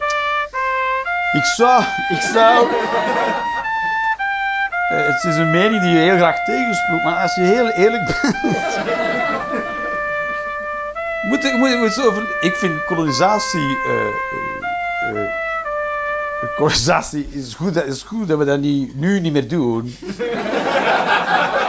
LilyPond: \new Staff \with { instrumentName = "trumpet" } { \time 4/4 \tempo 4 = 115 d''4 c''4 f''4 g''4~ | g''8 a''8 ais''2 a''4 | g''4 f''4 e''4 f''4~ | f''1 |
g''4 e''4 d''2~ | d''4 e''2 d''4~ | d''4 c''2. | f''4 e''4 d''2 | }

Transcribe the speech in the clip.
Ik zou... Ik zou... Eh, Het is een mening die je heel graag tegenspreekt, maar als je heel eerlijk bent... Moet, ik- moet, moet zo over, ik vind kolonisatie. eh, kolonisatie is goed, dat is goed dat we dat niet, nu niet meer doen.